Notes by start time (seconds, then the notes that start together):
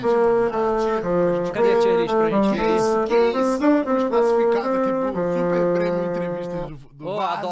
0.02 A#3
0.50 A3
1.02 F3
1.56 A#3
2.06 A3
2.30 G3
2.56 A3
3.09 A#3
3.33 C4
3.59 D4
3.85 C4
4.10 A#3
4.62 C4
5.14 F3